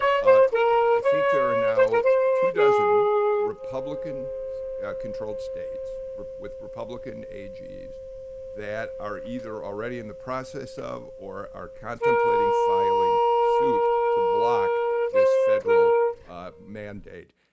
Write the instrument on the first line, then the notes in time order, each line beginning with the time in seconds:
saxophone
0.00 C#5
0.24 C5
0.52 A#4
1.02 C#5
1.75 C5
1.91 A#4
2.03 C5
2.53 G#4
3.52 C5
12.00 A#4
15.12 C5
15.64 A#4